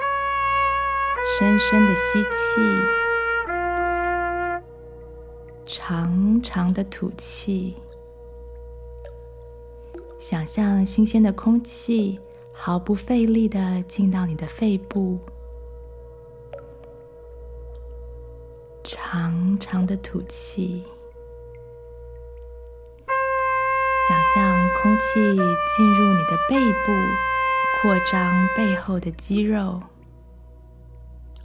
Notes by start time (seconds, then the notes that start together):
0.00 C#5
1.16 B4
2.30 A#4
3.47 F4
4.60 A#4
23.08 C5
25.37 D5
26.53 C5